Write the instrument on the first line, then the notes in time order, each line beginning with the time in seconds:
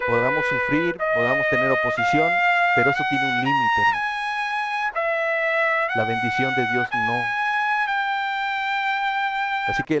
trumpet
0.00 B4
0.99 D#5
1.96 F5
2.95 F#5
3.45 A#5
3.92 G#5
4.94 E5
5.88 F#5
6.90 G#5
7.87 G5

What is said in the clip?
podamos sufrir, podamos tener oposición, pero eso tiene un límite, hermanos. La bendición de Dios no. Así que